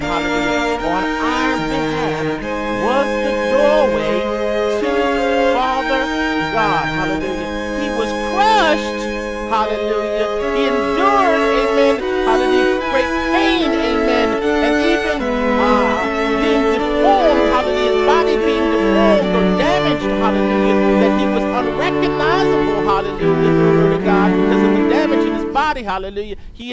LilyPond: <<
  \new Staff \with { instrumentName = "violin" } { \time 4/4 \tempo 4 = 75 f''4 g''2 gis''4~ | gis''4 dis''4 f''4 g''4~ | g''4 gis''2. | dis''4 e''2 fis''4 |
gis''4 e''4 fis''4 e''4~ | e''4 d''2 cis''4 | d''4 b'2 a'4~ | a'4 g'4 fis'4 e'4 | }
  \new Staff \with { instrumentName = "violin" } { \time 4/4 ais'2. c''4~ | c''2 cis''8 c''8 ais'4~ | ais'4 c''2.~ | c''4 cis''2 b'4~ |
b'4 a'2 b'4 | a'4. gis'8 a'2~ | a'4 g'2 fis'4~ | fis'4 e'4 d'2 | }
  \new Staff \with { instrumentName = "viola" } { \time 4/4 d'4 dis'2.~ | dis'4 gis'2 dis'4~ | dis'1 | gis'2 a'4 fis'4 |
e'2 d'4 b4 | cis'4 d'8 e'8 fis'4 e'4 | d'1~ | d'4 b8 a16 g16 a2 | }
  \new Staff \with { instrumentName = "cello" } { \time 4/4 ais4 dis'4 dis4 gis4~ | gis2 cis'4 dis'4 | dis4 gis2.~ | gis4 cis'2 dis'4 |
e'4 cis'4 d'4 gis4 | a4 b4 a4. g8 | fis8 d8 g2 d4~ | d4 e4 fis8 g8 a4 | }
>>